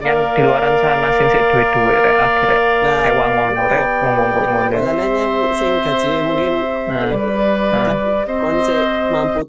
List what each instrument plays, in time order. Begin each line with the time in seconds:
0.00 bassoon A#3, clarinet A#4, oboe D5, flute F5
3.53 bassoon B3, clarinet G4, flute G5
4.71 bassoon C4, oboe C5, flute E5
7.08 bassoon G3, oboe B4, flute D5
8.25 bassoon C4, oboe C5, flute D#5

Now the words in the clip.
yang di luaran sana sing sik duwe-duwe rek akhirnya lah ewang ngono rek ngomong kok ngono. buat kalian yang sing gaji mungkin Heeh. Heeh. Kon sik mampu